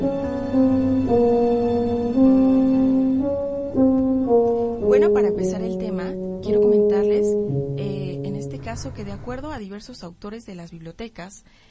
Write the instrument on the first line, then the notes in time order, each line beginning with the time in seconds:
tuba
0.00 C#4
0.52 C4
1.07 A#3
2.14 C4
3.19 C#4
3.75 C4
4.26 A#3
4.80 G#3
5.36 F#3
6.44 G#3
7.48 C#3